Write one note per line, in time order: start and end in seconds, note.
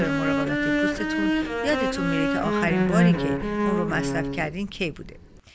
0.00 0.47 C#4
0.47 0.96 D4
0.97 1.45 D#4
1.45 1.69 A#3
1.70 1.94 C4
1.94 2.43 C#4
2.43 2.67 G#3
2.70 2.90 F#3
2.90 3.14 F3
3.16 3.40 C#3
3.41 3.90 G#3
3.91 4.40 C#3